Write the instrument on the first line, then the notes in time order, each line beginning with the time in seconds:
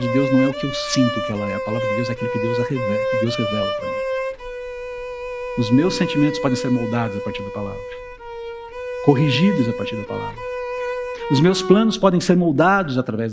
violin
0.00 C5
0.52 D5
1.34 C5
2.16 B4
2.74 C5
3.26 D5
3.80 C5
4.38 B4
8.17 A#4
8.71 B4
10.06 A#4
10.36 B4
11.17 A#4
11.46 F#4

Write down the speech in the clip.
de Deus não é o que eu sinto que ela é, a palavra de Deus é aquilo que Deus revela, que Deus revela para mim. Os meus sentimentos podem ser moldados a partir da palavra, corrigidos a partir da palavra. Os meus planos podem ser moldados através